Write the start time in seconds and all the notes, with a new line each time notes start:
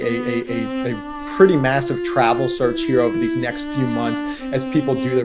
0.00 B3
0.47 C4
0.89 D4
1.72 F4
2.61 E4
3.50 D4
4.38 C4